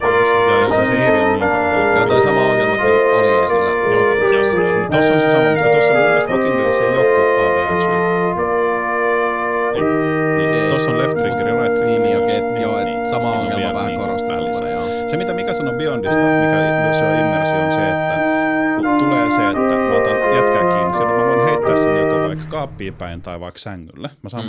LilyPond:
<<
  \new Staff \with { instrumentName = "trumpet" } { \time 4/4 \tempo 4 = 86 d''4 dis''4 f''4 dis''4~ | dis''4 d''2 g''4 | f''4 dis''2. | d''2 dis''2 |
f''1~ | f''2. g''4~ | g''2. f''4 | dis''2 d''4 dis''4 | }
  \new Staff \with { instrumentName = "horn" } { \time 4/4 ais'4. a'8 ais'2 | c''4 ais'2 dis''4 | d''4 c''2 a'4 | ais'1~ |
ais'1~ | ais'1~ | ais'1 | c''2 ais'2 | }
  \new Staff \with { instrumentName = "trombone" } { \time 4/4 f'4 dis'4 d'4 dis'4 | f'2 g'8 gis'8 ais'4~ | ais'8 gis'8 g'4 f'2~ | f'2 g'2 |
d'1~ | d'2. dis'4~ | dis'2. f'4 | g'4 f'2 g'4 | }
  \new Staff \with { instrumentName = "tuba" } { \time 4/4 ais4 c'4 ais8 gis8 g4 | a4 ais8 gis8 g8 f8 dis4 | ais4 c'8 ais8 a4 f4 | ais2 dis2 |
ais1~ | ais2. dis4~ | dis2 dis'4 d'4 | c'8 ais8 gis8 f8 ais4 dis4 | }
>>